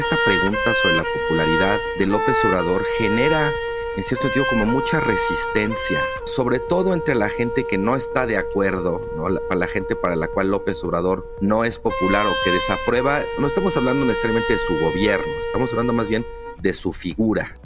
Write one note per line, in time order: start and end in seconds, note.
0.00 0.49 A#4
0.52 1.03 C5
1.03 2.06 A#4
2.09 2.57 A4
2.57 4.12 A#4
4.15 4.66 C5
4.66 5.69 A#4
5.69 6.20 C5
6.20 11.88 A#4
11.88 12.92 C5
12.94 16.56 A#4